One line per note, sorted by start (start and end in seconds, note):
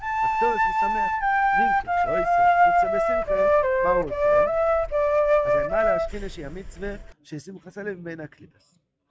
0.00 1.20 A5
1.20 1.81 G5
1.86 2.06 F5
2.06 2.24 E5
2.24 2.84 F5
2.84 3.25 E5
3.26 3.62 D5
3.62 4.03 C5
4.09 4.46 D5
4.46 4.86 E5
4.90 5.69 D5
5.69 6.09 E5